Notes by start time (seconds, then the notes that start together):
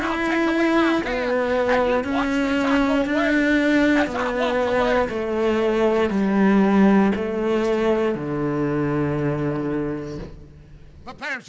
0.00 E4
1.03 B3
2.04 C#4
3.05 D4
4.06 B3
5.08 A3
6.10 G3
7.15 A3
8.14 D3